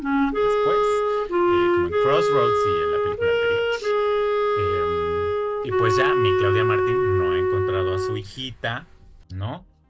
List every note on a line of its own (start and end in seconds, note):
0.00 0.32 C#4
0.32 1.27 G#4
1.29 1.89 F4
1.89 3.15 G#4
3.17 3.80 A#4
3.80 5.68 G#4
5.68 8.20 F#4